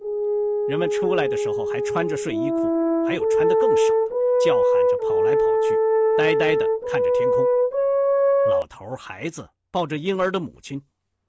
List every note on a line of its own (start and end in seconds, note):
0.00 2.27 G#4
2.27 3.17 E4
3.17 4.08 A4
4.10 4.99 B4
4.99 6.81 A4
6.82 7.71 B4
7.71 8.62 C#5